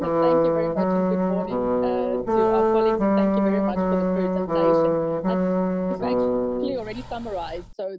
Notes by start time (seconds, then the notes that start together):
0.00 E3
0.75 F#3
1.47 B2
2.26 A3
2.98 G3
3.74 F#3
4.47 E3
5.23 F#3
5.98 B2